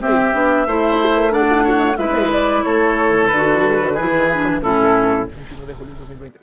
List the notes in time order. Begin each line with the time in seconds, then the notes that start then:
0.00 C4 G4 E5
0.33 B3 D4
0.66 A3 E4 C5
1.30 D4 D5 F#5
1.64 C#5
1.96 G#3 E4 B4 E5
2.32 D5
2.62 A3 A4 C#5
3.27 D3 B4
3.35 F#4
3.93 E3 E4 G#4
4.33 D4
4.61 A2 C#4 E4 A4